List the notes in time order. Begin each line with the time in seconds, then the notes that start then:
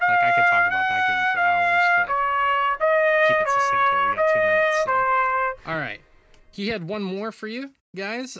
0.00 F5
0.70 F#5
1.36 F5
2.07 C#5
2.80 D#5
3.45 C#5
4.17 D#5
4.86 C5